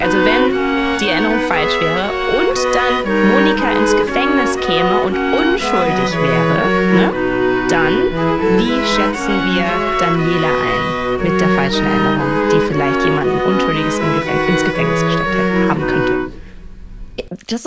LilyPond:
<<
  \new Staff \with { instrumentName = "oboe" } { \time 4/4 \tempo 4 = 118 b'4 fis''2 e''4 | fis''4 dis''4 cis''4 b'4 | cis''4 dis''4 fis''4 e''8 dis''8 | cis''2 b'2~ |
b'4 e''4 fis''4 e''4 | dis''2 cis''4 dis''4 | b'4 cis''4 dis''4. e''8 | fis''4 cis''2 b'4 | }
  \new Staff \with { instrumentName = "viola" } { \time 4/4 fis'4. cis''4 b'8 cis''4~ | cis''4 b'4 ais'4 gis'4 | fis'2. b'4~ | b'4 ais'4 fis'2 |
gis'8 a'8 b'4 cis''2 | b'2 ais'2 | gis'4 fis'2 b'4~ | b'2 ais'4 fis'4 | }
  \new Staff \with { instrumentName = "clarinet" } { \time 4/4 dis'4 cis'4 dis'4 gis'4 | fis'2 dis'2 | cis'4 b4 cis'4 b4 | gis'4 fis'8 e'8 dis'2 |
e'4. dis'8 cis'4 fis'4~ | fis'2. dis'4~ | dis'4 cis'4 b8 cis'8 dis'8 e'8 | fis'4 gis'4 fis'8 e'8 dis'4 | }
  \new Staff \with { instrumentName = "cello" } { \time 4/4 b4 ais4 b2 | ais4 b4 g4 gis4 | ais4 b4 ais4 gis8 fis8 | e4 fis4 b,2 |
e8 fis8 gis4 ais8 fis8 gis8 ais8 | b4 b,4 fis4 g4 | gis4 ais4 b4 gis4 | dis4 e4 fis4 b,4 | }
>>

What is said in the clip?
also wenn die Erinnerung falsch wäre und dann Monika ins Gefängnis käme und unschuldig wäre, ne? Dann wie schätzen wir Daniela ein mit der falschen Erinnerung, die vielleicht jemanden Unschuldiges in Gefäng ins Gefängnis gesteckt hätte, haben könnte? Das